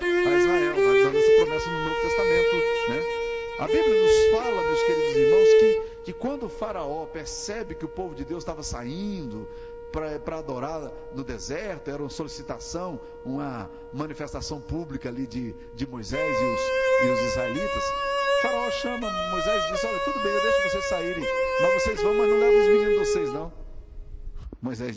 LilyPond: \new Staff \with { instrumentName = "violin" } { \time 4/4 \tempo 4 = 82 f'4 g'8 a'8 ais'2~ | ais'4 a'4 ais'4 a'4 | ais'1~ | ais'1~ |
ais'1~ | ais'2 c''2 | cis''2 dis''4 cis''4~ | cis''4 c''4 gis'2 | }